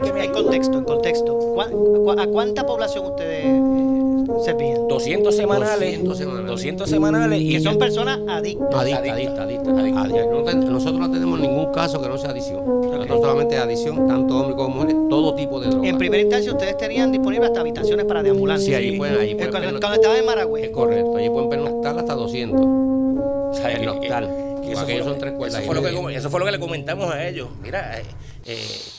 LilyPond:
\new Staff \with { instrumentName = "tuba" } { \time 4/4 \tempo 4 = 70 cis'8 c'8 ais4 gis4 cis'4 | c'4 ais4 gis4 fis4 | dis4 gis4 cis'4~ cis'16 c'8 ais16~ | ais16 c'4 cis'4. b8 ais8.~ |
ais16 c'8 cis'8 dis'8 cis'8 c'8 gis8 cis'8 c'16~ | c'16 ais8 gis8 g4 gis4 a8.~ | a16 ais2 c'8. cis'4~ | cis'2 cis2 | }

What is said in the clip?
contexto, en contexto, ¿a cuánta población ustedes eh, servían? 200 semanales. 200 semanales. 200 semanales y que son personas adictas. No, adictas, adictas, adictas. nosotros no tenemos ningún caso que no sea adicción. Nosotros solamente adición, tanto hombres como mujeres, todo tipo de drogas. En primera instancia, ustedes tenían disponibles hasta habitaciones para deambulantes. Sí, allí pueden. Allí pueden cuando, estaban en Maragüey. Es correcto, allí pueden pernoctar hasta 200. Pernoctar. Eso, fue son tres eso, fue lo que, eso fue lo que le comentamos a ellos. Mira, eh, eh,